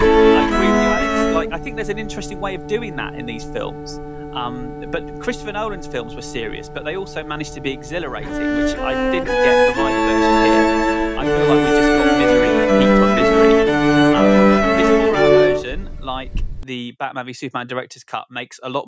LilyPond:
<<
  \new Staff \with { instrumentName = "violin" } { \time 4/4 \tempo 4 = 123 a'4 e''2 fis''4~ | fis''1~ | fis''1~ | fis''1~ |
fis''2. gis''4 | a''2. fis''4~ | fis''2 e''2 | fis''4 e''2 d''4 | }
  \new Staff \with { instrumentName = "violin" } { \time 4/4 e'2 a'2~ | a'1~ | a'1~ | a'1~ |
a'2. b'4 | cis''2. a'4~ | a'4 b'2 a'4~ | a'4 b'4 a'2 | }
  \new Staff \with { instrumentName = "viola" } { \time 4/4 cis'4 b4 cis'4 d'4~ | d'1~ | d'1~ | d'1~ |
d'1 | e'2. d'4~ | d'2. cis'4 | d'2 cis'4 fis'4 | }
  \new Staff \with { instrumentName = "cello" } { \time 4/4 a4 gis4 a4 d4~ | d1~ | d1~ | d1~ |
d4 d'4 c'4 b4 | a2. d4 | d'8 cis'8 b8 a8 g4 a4 | d4 g4 a4 d4 | }
>>